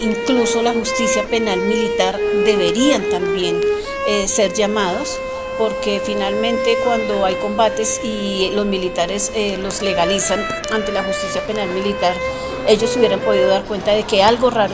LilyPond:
\new Staff \with { instrumentName = "violin" } { \time 4/4 \tempo 4 = 141 ais'2 c''4 ais'4~ | ais'4 gis'4. c''8 gis'8 g'8 | gis'4 cis''4 c''2~ | c''1~ |
c''1~ | c''2. d''4 | e''4 d''2 c''4~ | c''2 b'4 c''4 | }